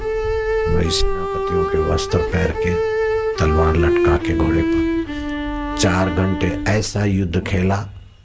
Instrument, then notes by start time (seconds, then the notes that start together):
viola
0.00 A4
0.84 G4
2.09 A4
2.31 A#4
2.54 A4
3.35 G4
3.75 F4
4.21 E4
5.06 D4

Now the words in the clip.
वही सेनापतियों के वस्त्र पहन के तलवार लटका के घोड़े पर। चार घंटे ऐसा युद्ध खेला